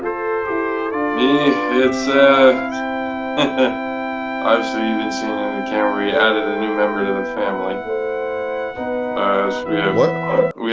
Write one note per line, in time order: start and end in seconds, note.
0.00 0.45 F4
0.00 1.37 A4
0.00 0.45 A4
0.00 0.91 C5
0.45 0.92 E4
0.45 0.89 G4
0.91 1.81 D4
0.91 1.81 F4
0.91 1.80 D5
1.38 1.80 B4
1.80 6.08 C4
1.80 2.06 G4
1.80 6.95 C5
1.80 2.26 E5
2.07 8.76 E4
2.26 2.71 F5
2.71 7.41 G5
6.09 6.99 A3
6.95 7.84 B3
6.95 7.84 B4
7.43 9.65 F#5
7.84 8.73 A3
7.84 8.74 C5
8.74 9.64 B3
8.74 9.63 D#4
8.74 10.51 B4
9.63 10.51 E3
9.63 10.51 B3
9.63 10.51 E5